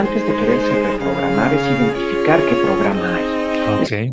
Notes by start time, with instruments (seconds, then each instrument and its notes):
0.00 cello G#3, viola D#4, violin G#4 C5
0.99 cello C#3, viola C#4, violin F5
1.94 cello C#4, viola F4, violin C#5
2.92 cello C4, viola D#4, violin D#5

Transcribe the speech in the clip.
antes de quererse reprogramar es identificar qué programa hay.